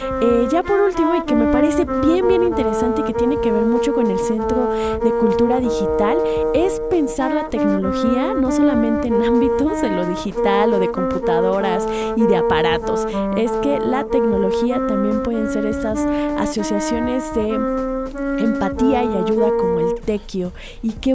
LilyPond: \new Staff \with { instrumentName = "bassoon" } { \time 4/4 \tempo 4 = 96 c'4 f'8 e'8 d'4 c'8 ais8 | a4 ais2 a4 | ais4 dis2~ dis8 dis'8 | d'8 c'4 d'4 ais4 dis'8~ |
dis'8 ais4 c'8 ais8 a4 ais8~ | ais8 a8 g8 a4 ais4 c'8~ | c'8 cis'4 d'4 dis'4. | c'4 cis'4 a4 ais4 | }